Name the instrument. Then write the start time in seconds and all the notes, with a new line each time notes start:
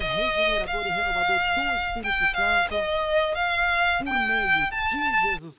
violin
0.00 D#5
0.66 F5
2.03 G5
2.34 F5
2.70 D#5
3.35 F5
4.05 G5
4.71 A5